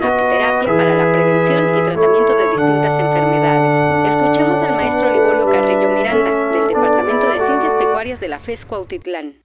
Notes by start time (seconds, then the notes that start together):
0.00 B3 F#4 B4 D#5
0.66 E3 G#4 E5
1.94 A3 E4 A4 C#5
2.54 D3 D4 F#5
3.88 D4
4.48 C#4
4.81 B3 B4
5.12 A3
5.43 G3 E5
6.08 A3 C#4 A4
6.73 B3 D4 D5
7.03 E4 G#4
7.35 A3 F#4 A4